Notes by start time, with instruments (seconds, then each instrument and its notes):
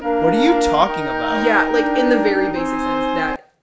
0.00 bassoon A#3, clarinet D4, oboe A#4, flute F5
0.84 clarinet D#4, bassoon D#4, flute G5
1.71 bassoon D4
2.54 bassoon C4, oboe C5, flute G#5